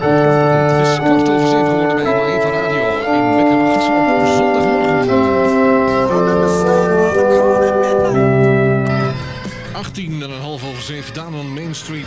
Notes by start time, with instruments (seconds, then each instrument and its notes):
0.00 tuba D3, trombone A4, horn D5, trumpet F#5
0.99 trombone D4, tuba D4, horn A4
2.03 tuba C#4, trombone E4, trumpet E5
3.02 trombone D4, tuba D4, trumpet F5
4.06 tuba B3, horn G4
5.07 trombone C4, tuba C4, trumpet E5
6.08 tuba F3, horn A4, trumpet D5
6.61 trombone B3
6.86 trombone A3
7.10 tuba G3, trombone B3, horn G4
8.10 tuba C3, trombone G3, trumpet E5